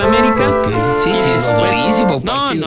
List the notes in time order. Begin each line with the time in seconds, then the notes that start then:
0.00 A3 A4 C5 E5
0.34 G4 B4
0.71 D4 F4 A4 F5
1.08 C4 E4
1.43 A#3 D4 D5
1.80 A3 C5